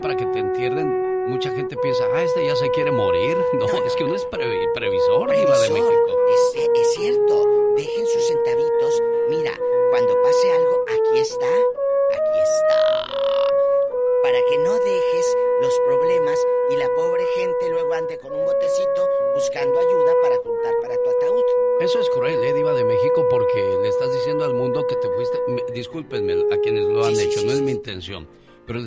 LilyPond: \new Staff \with { instrumentName = "horn" } { \time 4/4 \tempo 4 = 69 fis'2 b'2~ | b'4 ais'8 b'8 cis''8 ais'8 b'8 ais'8 | gis'4 ais'2 b'4~ | b'8 a'8 b'8 cis''8 dis''4 cis''4 |
b'1~ | b'4 cis''4. b'4 ais'8 | b'1~ | b'2 gis'2 | }